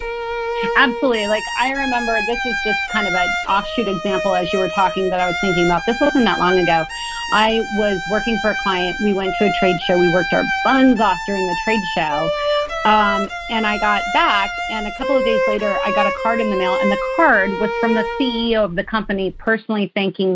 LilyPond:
\new Staff \with { instrumentName = "violin" } { \time 4/4 \tempo 4 = 104 ais'2 ais''4 gis''4 | g''4 f''4 dis''2~ | dis''4 f''4 g''2 | ais''4 g''2. |
f''4 g''2 a''4~ | a''4 d''4 e''4 f''4~ | f''2 c''4 cis''4 | c''2 ais'2 | }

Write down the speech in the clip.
Absolutely. Like I remember this is just kind of an offshoot example as you were talking that I was thinking about. This wasn't that long ago. I was working for a client. We went to a trade show. We worked our buns off during the trade show. Um, and I got back, and a couple of days later, I got a card in the mail, and the card was from the CEO of the company personally thanking